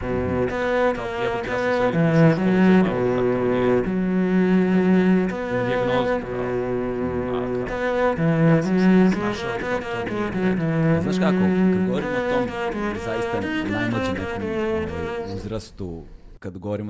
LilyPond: \new Staff \with { instrumentName = "cello" } { \time 4/4 \tempo 4 = 125 b,4 b4 ais4 b4 | e4 fis4 b,2 | fis2. b4~ | b4 b,2. |
b4 e4 fis4 gis8 ais8 | b8 ais8 gis8 fis8 e4 fis4~ | fis4 b4 ais8 gis8 ais4 | dis'8 d'8 c'8 ais8 a4 ais4 | }